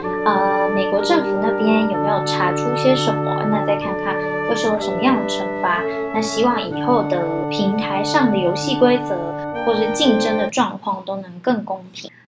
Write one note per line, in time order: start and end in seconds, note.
0.00 0.97 F#3
0.00 5.71 D4
0.00 0.96 A4
0.00 0.98 D5
0.97 1.91 G3
0.97 1.90 G4
0.97 1.92 A#4
1.90 3.82 D3
1.90 3.81 F#4
1.90 3.81 A4
3.81 4.77 F#3
3.81 4.79 A4
3.81 4.76 D5
4.77 5.72 G3
4.77 5.74 B4
4.77 6.70 E5
5.72 6.67 A3
5.72 6.69 C#4
5.72 9.54 A4
6.69 8.59 D3
6.69 10.49 D4
6.69 9.54 F#5
8.59 9.52 D4
9.52 9.99 A#3
9.52 10.02 A#4
9.52 10.49 G5
10.02 10.49 A3
10.02 10.49 C5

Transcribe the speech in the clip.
呃，美国政府那边有没有查出些什么，那再看看。会受到什么样的惩罚？那希望以后的平台上的游戏规则或是竞争的状况都能更公平。